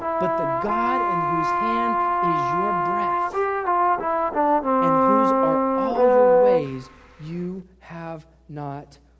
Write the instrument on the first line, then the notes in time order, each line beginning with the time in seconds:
trombone
0.00 E4
0.67 F4
3.32 G4
3.65 F4
3.99 E4
4.33 D4
4.62 C4
5.96 B3